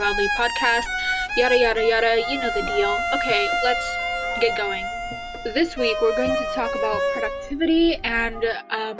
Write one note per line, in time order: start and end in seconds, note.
0.00 0.42 G#5
0.42 0.85 A#5
0.85 1.28 F#5
1.28 1.73 G#5
1.76 5.76 F5
5.76 6.62 D#5
6.62 7.51 C#5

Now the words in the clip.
Loudly podcast. Yada, yada, yada, you know the deal. Okay, let's get going. This week, we're going to talk about productivity, and uh,